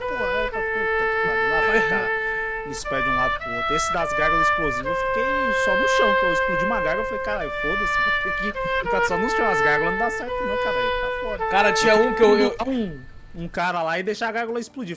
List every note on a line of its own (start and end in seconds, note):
0.00 0.51 B4
0.51 2.80 A4
2.84 3.39 D5
3.39 3.96 E5
3.99 4.84 D5
4.84 7.39 C5
7.39 8.54 D5
8.54 8.83 C5
8.84 9.09 A#4
9.09 10.23 A4
10.27 11.38 B4
11.38 12.53 A4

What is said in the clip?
porra. Eu falo, puta que pariu, lá vai cá. E se perde de um lado pro outro. Esse das gárgulas explosivas, eu fiquei só no chão, que eu explodi uma gárgula, eu falei, caralho, foda-se, vou ter que ficar só no chão. As gárgulas não dá certo não, cara, aí tá foda. Cara, tinha um que eu. eu- Um, um cara lá e deixar a gárgula explodir.